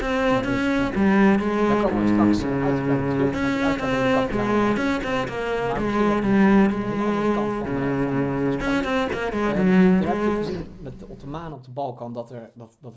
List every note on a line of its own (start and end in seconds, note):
0.00 0.44 C4
0.44 0.92 C#4
0.95 1.39 G3
1.39 1.87 G#3
1.90 2.38 G#2
2.39 3.33 C#3
3.33 3.79 C#4
3.79 4.27 C4
4.31 4.77 G#3
4.77 5.01 C#4
5.03 5.27 C4
5.28 5.76 A#3
5.76 6.22 G#3
6.22 6.70 G3
6.70 7.64 G#3
7.64 8.60 C#3
8.60 8.83 C#4
8.83 9.07 C4
9.12 9.32 A#3
9.32 9.55 G#3
9.55 10.03 F#3
10.05 10.53 G#3